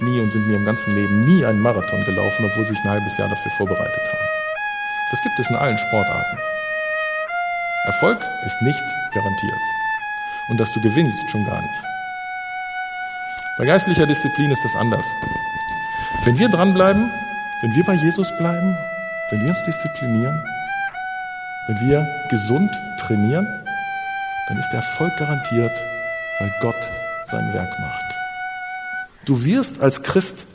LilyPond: \new Staff \with { instrumentName = "trumpet" } { \time 4/4 \tempo 4 = 66 cis''2 dis''4 gis''4 | dis''4 gis''4 f''4 dis''4 | f''4 fis''4 a''4 gis''4~ | gis''4 fis''2 gis''4 |
a''2 gis''2 | e''2~ e''8 fis''16 g''16 fis''4~ | fis''2 g''4 fis''4 | e''2 fis''2 | }